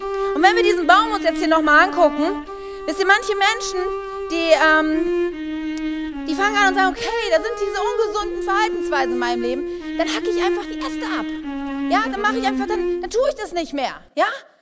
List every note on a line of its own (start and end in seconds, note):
0.00 0.38 G4
0.38 0.79 F4
0.81 1.63 D#4
1.63 2.44 D4
2.46 4.91 G4
4.93 5.32 F4
5.32 6.12 D#4
6.12 6.94 C#4
6.96 7.35 A#4
7.35 8.16 G#4
8.20 9.80 F4
9.80 10.21 D#4
10.21 10.60 F4
10.60 11.42 D#4
11.43 12.02 C#4
12.02 12.12 C4
12.16 12.25 A#3
12.25 12.65 C4
12.65 13.06 F4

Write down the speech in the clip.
Und wenn wir diesen Baum uns jetzt hier nochmal angucken, wisst ihr, manche Menschen, die, ähm, die fangen an und sagen, okay, da sind diese ungesunden Verhaltensweisen in meinem Leben, dann hacke ich einfach die Äste ab. Ja, dann mache ich einfach, dann, dann tue ich das nicht mehr. Ja,